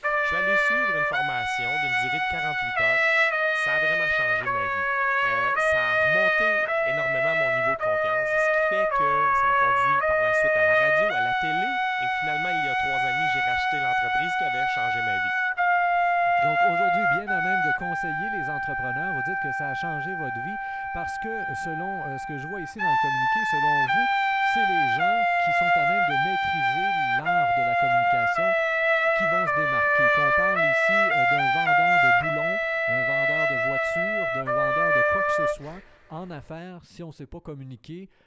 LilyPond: \new Staff \with { instrumentName = "trumpet" } { \time 4/4 \tempo 4 = 54 d''4 fis''4. e''8 dis''4 | cis''4 dis''4 e''4 dis''4 | cis''4 dis''4 fis''2~ | fis''2 f''4. fis''8 |
g''1~ | g''8 a''4 g''4 f''4 g''8~ | g''8 f''4 e''4 d''4 e''8 | f''16 g''16 f''8 e''2 d''4 | }